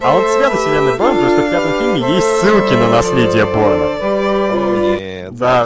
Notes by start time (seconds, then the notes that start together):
0.00 A3 A4 C5 E5
0.47 G4 B4
0.97 D4 F4 A4 F5
1.50 G4 B4
1.98 A3 A4 C5 E5
2.51 G3
3.00 F3 D5
3.50 D3
3.98 G3 G4 B4
4.50 F4